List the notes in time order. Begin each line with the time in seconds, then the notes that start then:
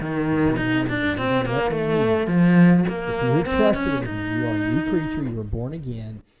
0.00 D#3
0.56 D#4
0.89 D4
1.17 C4
1.45 A#3
1.71 A3
2.27 F3
2.88 A#3
3.45 C4
3.74 C#4
4.05 D#4